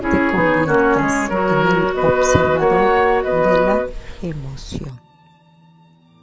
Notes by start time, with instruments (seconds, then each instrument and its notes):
0.00 bassoon C#4, clarinet E4, oboe G#4, flute C#5
0.34 bassoon B3, clarinet D#4
0.65 bassoon A#3, clarinet C#4, oboe F#4
0.96 bassoon G#3, oboe G#4
1.29 bassoon F#3, clarinet F#4, oboe A#4
1.94 bassoon B3, oboe B4, flute D#5
2.56 bassoon A#3, oboe C#5, flute F#5
3.22 bassoon B3, oboe B4, flute D#5